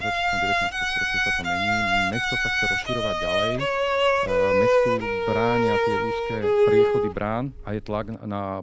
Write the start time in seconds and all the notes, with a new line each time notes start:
0.00 F5
0.71 F#5
1.44 F5
2.12 F#5
2.86 D#5
3.59 C#5
4.27 B4
5.00 A#4
6.40 G#4